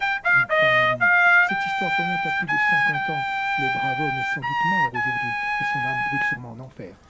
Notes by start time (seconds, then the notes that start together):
0.00 G5
0.24 F5
0.49 D#5
1.00 F5
1.48 G5
2.47 G#5
2.93 G5
4.42 A#5
4.93 G#5